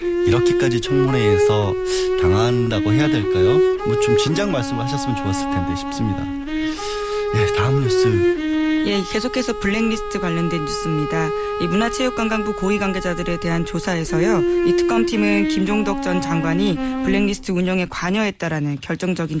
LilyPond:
\new Staff \with { instrumentName = "viola" } { \time 4/4 \tempo 4 = 111 f'4. fis'8 gis'4 fis'4~ | fis'4 dis'4 fis'4 gis'4 | cis'1 | dis'8 gis'2 fis'8 f'8 dis'8~ |
dis'8 gis'2.~ gis'8~ | gis'1~ | gis'2 f'2 | dis'4 cis'2 c'4 | }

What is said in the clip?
이렇게까지 청문회에서 당한다고 해야 될까요? 뭐 좀 진작 말씀을 하셨으면 좋았을 텐데 싶습니다. 예, 다음 뉴스 예, 계속해서 블랙리스트 관련된 뉴스입니다. 이 문화체육관광부 고위 관계자들에 대한 조사에서요, 이 특검팀은 김종덕 전 장관이 블랙리스트 운영에 관여했다라는 결정적인